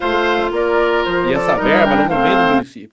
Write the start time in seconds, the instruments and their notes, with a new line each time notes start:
0.00 bassoon A3, clarinet F4, oboe C5, flute F5
0.51 bassoon A#3, oboe A#4, flute D5
1.04 bassoon F3, flute C5
1.33 oboe A4, flute D5
1.56 bassoon G3, clarinet D#4, oboe A#4, flute D#5
1.83 clarinet D4, flute G5
2.08 bassoon A3, clarinet C4, oboe C5, flute F5